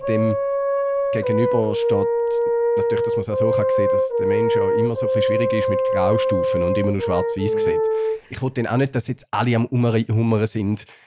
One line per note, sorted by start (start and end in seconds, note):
0.00 1.22 C#5
1.22 1.63 B4
1.64 3.28 A#4
3.28 4.10 C5
4.10 4.92 A#4
4.94 6.99 C5
6.99 7.37 A#4
7.37 8.20 A4